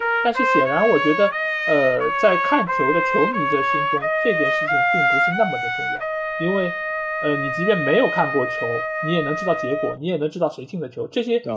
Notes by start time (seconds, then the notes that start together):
0.00 A#4
0.35 C5
0.65 C#5
1.31 D#5
1.99 C#5
2.67 C5
3.32 C#5
4.01 D#5
4.67 F5
5.32 F#5
6.00 D#5